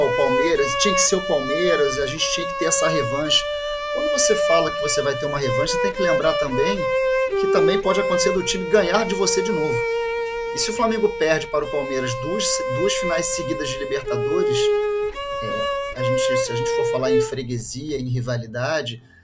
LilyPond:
\new Staff \with { instrumentName = "violin" } { \time 4/4 \tempo 4 = 111 b'4 cis''4 d''2 | cis''2 d''2~ | d''2 c''8 b'8 c''8 d''8 | b'8 c''4 g'4 c''4 ais'8~ |
ais'1~ | ais'4. c''2~ c''8~ | c''2 gis'2 | cis''4. c''4 ais'4 a'8 | }